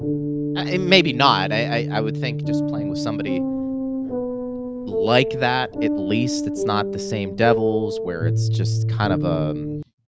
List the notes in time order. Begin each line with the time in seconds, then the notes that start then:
0.00 D3
2.44 D4
3.25 C4
4.09 B3
4.89 A3
5.75 D4
6.55 G3
7.41 A3
8.20 A2
9.02 D3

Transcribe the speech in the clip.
And maybe not. I, I I would think just playing with somebody like that, at least it's not the same Devils where it's just kind of a um,